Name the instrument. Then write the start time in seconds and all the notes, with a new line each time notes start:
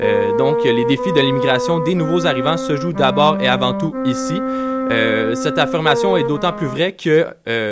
bassoon
0.00 A#3
0.95 B3
1.94 C4
2.93 G3
3.90 C4
5.82 A#3
6.31 G#3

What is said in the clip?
Donc, les défis de l'immigration des nouveaux arrivants se jouent d'abord et avant tout ici. Cette affirmation est d'autant plus vraie que